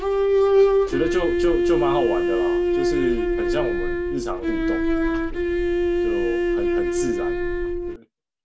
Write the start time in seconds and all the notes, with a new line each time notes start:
0.00 G4
0.90 F4
4.42 E4
5.33 F4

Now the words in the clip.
觉得就就就蛮好玩的啦，就是很像我们日常互动，就很很自然，对。